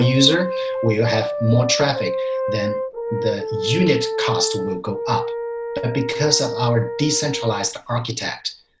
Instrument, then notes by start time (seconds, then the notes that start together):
horn
0.00 C5
1.01 D5
1.94 C5
2.93 A#4
3.38 A4
4.87 A#4